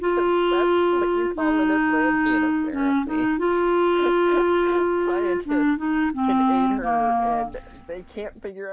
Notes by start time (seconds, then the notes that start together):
0.00 F4
1.35 D#4
2.71 C#4
3.05 D#4
3.38 F4
5.45 D4
5.77 D#4
6.13 C4
6.81 A#3